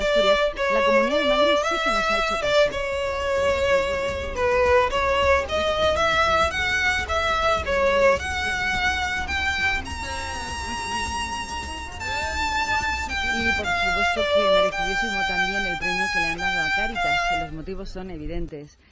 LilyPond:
\new Staff \with { instrumentName = "violin" } { \time 4/4 \tempo 4 = 110 d''4 cis''4 d''4 e''4~ | e''8 d''8 cis''2. | b'4 cis''4 dis''4 e''4 | fis''4 e''4 cis''4 fis''4~ |
fis''4 g''4 ais''2~ | ais''2 a''2 | g''4 f''4 d''4 g''4~ | g''4 gis''4 g''4 f''4 | }